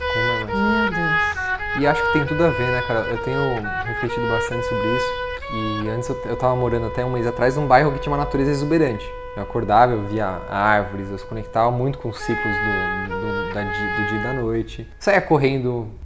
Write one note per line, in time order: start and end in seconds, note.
0.00 0.44 B4
0.48 0.91 A#4
0.91 1.35 G#4
1.35 1.57 F#4
1.58 1.81 G#4
1.81 2.25 A#4
2.25 3.15 B4
3.15 3.60 A#4
3.63 3.84 F#4
3.84 4.07 G#4
4.08 4.50 A#4
4.50 5.40 B4
5.40 5.84 C#5
5.84 12.16 B4
12.19 13.09 G#4
13.09 13.54 A#4
13.56 14.46 G#4